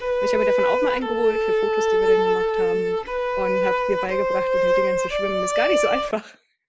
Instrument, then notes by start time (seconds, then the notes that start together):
violin
0.00 B4
1.01 A4
3.06 B4
4.09 C5
5.10 D5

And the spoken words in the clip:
Und ich habe mir davon auch mal einen geholt für Fotos, die wir dann gemacht haben und habe mir beigebracht, in den Dingern zu schwimmen. Ist gar nicht so einfach.